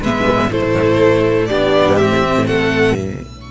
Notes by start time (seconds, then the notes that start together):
0.00 G#3 B3 B4 E5
0.51 A3 E4 A4 C5
1.46 B3 D4 G4 D5
1.96 C4 E5
2.45 A3 A4 F#5